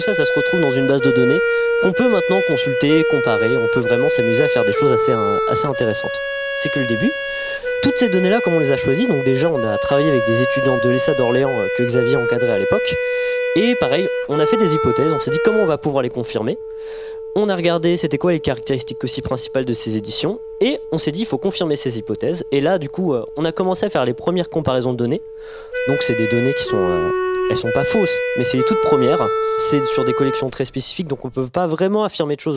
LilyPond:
\new Staff \with { instrumentName = "clarinet" } { \time 4/4 \tempo 4 = 63 b'4 ais'4 b'4 ais'4 | b'4 a'4 cis''2 | b'2 cis''2 | b'8 ais'8 b'2 a'4 |
ais'8 a'2.~ a'8~ | a'1~ | a'2. b'4 | fis'4 b'4 a'2 | }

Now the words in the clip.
ça, ça se retrouve dans une base de données qu'on peut maintenant consulter, comparer. On peut vraiment s'amuser à faire des choses assez, euh, intéressantes. C'est que le début. Toutes ces données-là, comment on les a choisies Donc déjà, on a travaillé avec des étudiants de l'ESA d'Orléans que Xavier encadrait à l'époque. Et pareil, on a fait des hypothèses, on s'est dit comment on va pouvoir les confirmer? On a regardé c'était quoi les caractéristiques aussi principales de ces éditions. Et on s'est dit il faut confirmer ces hypothèses. Et là, du coup, euh, on a commencé à faire les premières comparaisons de données. Donc c'est des données qui sont... euh, elles sont pas fausses, mais c'est les toutes premières. C'est sur des collections très spécifiques, donc on ne peut pas vraiment affirmer de choses